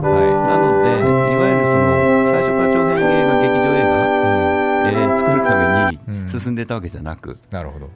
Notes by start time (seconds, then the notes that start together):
0.00 G3 D4 G4 B4
0.99 C3 C4 E5
1.99 C4
2.96 B3 D4 G5
4.93 C4 E4 E5
5.43 B3 G5